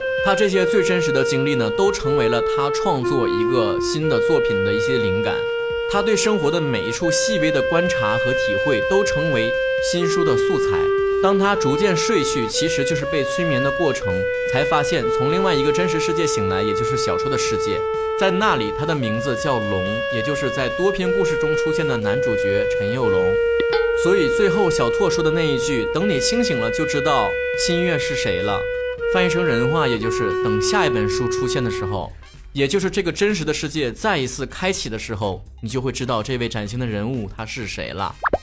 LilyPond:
\new Staff \with { instrumentName = "clarinet" } { \time 4/4 \tempo 4 = 60 c''8 ais'4. a'4 f'4 | ais'2. c''4~ | c''2 g'4. a'8~ | a'8 b'8 cis''4 b'4 a'4~ |
a'2. cis''4~ | cis''4 ais'4 b'4 ais'4~ | ais'2 b'2~ | b'4 ais'4 fis'2 | }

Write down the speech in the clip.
他这些最真实的经历呢，都成为了他创作一个新的作品的一些灵感。他对生活的每一处细微的观察和体会，都成为新书的素材。当他逐渐睡去，其实就是被催眠的过程，才发现从另外一个真实世界醒来，也就是小说的世界。在那里，他的名字叫龙，也就是在多篇故事中出现的男主角陈佑龙。所以最后小拓说的那一句“等你清醒了就知道新月是谁了”，翻译成人话，也就是等下一本书出现的时候，也就是这个真实的世界再一次开启的时候，你就会知道这位崭新的人物他是谁了。